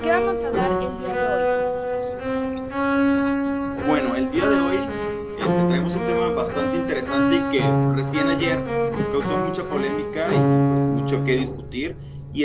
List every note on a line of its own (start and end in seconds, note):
0.00 0.54 A#3
0.57 1.11 F#3
1.11 2.19 B3
2.19 2.70 C4
2.70 3.78 C#4
3.81 4.35 C4
4.37 4.88 C#4
4.88 5.42 G#3
5.45 5.97 F3
5.97 6.51 A#3
6.51 7.05 C4
7.07 7.58 C#4
7.58 8.13 C#3
8.13 8.40 C#4
8.41 8.66 C4
8.66 8.93 A#3
8.95 9.22 G#3
9.23 9.76 F#3
9.76 10.30 G#3
10.31 11.39 C#3